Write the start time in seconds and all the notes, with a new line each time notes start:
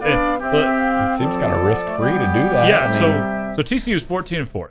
0.00 B3 D4 D5 F5
0.38 C4 G4 E5
0.78 F5
1.18 F3 A4 D5
1.59 B3
1.84 A3
1.98 G3 B3 G4
2.78 C3 G3 E5